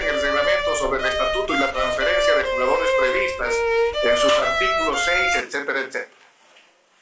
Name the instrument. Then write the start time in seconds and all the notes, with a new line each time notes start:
violin
0.00 D5
0.99 D#5
1.48 F5
1.74 D#5
2.00 D5
2.43 C5
3.43 A#4
3.93 D5
4.42 E5
4.92 F5